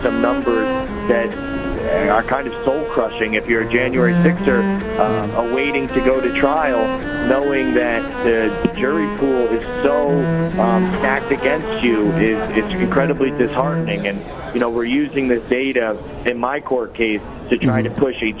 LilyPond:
\new Staff \with { instrumentName = "cello" } { \time 4/4 \tempo 4 = 137 cis'4 c'4 gis4 cis'4 | a4 ais2. | ais,4 f4 g4 a4 | ais4. c'8 cis'4 c'4 |
d'4 dis'4 cis'8 b8 ais4 | gis4 ais4 b4 e4 | fis4 gis8 ais8 b8 a8 gis8 e8 | a8 gis8 fis8 e8 d4 e4 | }